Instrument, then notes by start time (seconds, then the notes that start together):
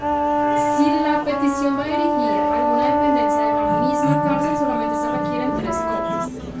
trombone
0.00 D4
1.28 C#4
1.88 D4
5.65 E4